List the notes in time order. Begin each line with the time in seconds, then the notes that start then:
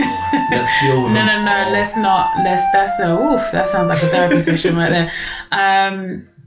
0.00 A5
0.94 A#5
1.91 A5
2.36 G5
2.85 F5
3.06 E5
3.53 D5
3.99 C5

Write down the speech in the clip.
Mm-hmm. Let's deal with no, them no, no. all. Let's not. Let's. That's a. Oof. That sounds like a therapy session right there. Um,